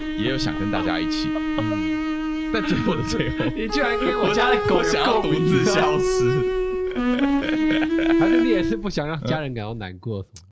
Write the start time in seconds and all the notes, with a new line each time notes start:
0.00 D#4
3.69 G#4
5.13 F#4
6.95 B3
7.18 C#4
7.43 D#4
7.89 E4